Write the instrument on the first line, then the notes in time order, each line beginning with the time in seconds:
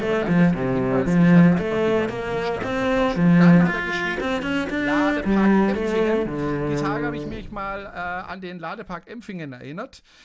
cello
0.00 A3
0.27 F3
0.54 C3
1.05 F3
1.58 A3
2.08 A#3
2.63 C4
3.16 F3
3.66 F4
4.20 C4
4.42 C#4
4.69 D4
5.24 G3
5.74 A3
6.25 D3